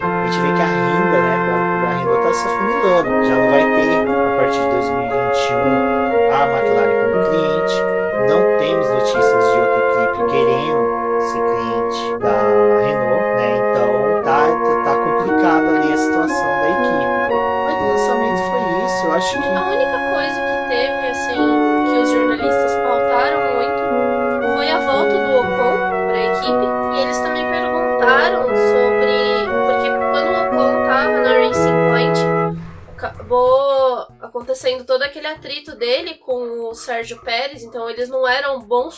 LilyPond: <<
  \new Staff \with { instrumentName = "trumpet" } { \time 4/4 \tempo 4 = 59 c''2 cis''4 dis''4 | f''2. dis''4~ | dis''4 f''4 cis''2 | dis''2 cis''4 fis''4 |
gis''4 ais''2 gis''4~ | gis''4 fis''4 f''2 | fis''4. e''8 dis''2 | e''4 fis''8 e''8 dis''4 e''4 | }
  \new Staff \with { instrumentName = "horn" } { \time 4/4 a'2 ais'4 gis'4~ | gis'4 cis''2. | c''2 ais'2 | c''2 ais'2 |
cis''1~ | cis''4 a'8 b'8 cis''2~ | cis''4 b'8 ais'8 b'2~ | b'4 cis''4. b'4. | }
  \new Staff \with { instrumentName = "trombone" } { \time 4/4 f'2. dis'4 | cis'4 gis'4 ais'2 | gis'8 g'16 gis'16 f'2. | gis'2 f'4 fis'4 |
f'4 fis'2 f'4~ | f'4 fis'4 gis'2 | cis'4 fis'2. | gis'4 fis'4. gis'16 a'16 gis'4 | }
  \new Staff \with { instrumentName = "tuba" } { \time 4/4 f2 ais4 c'4 | cis'4. c'8 ais8 gis8 fis4 | gis4 a4 ais2 | gis2 ais4 dis'4 |
cis'8 b8 ais8 gis8 fis4 cis'4~ | cis'4 d'4 cis'4. b8 | ais8 gis8 fis4 b4. ais8 | gis4 ais4 b4 e4 | }
>>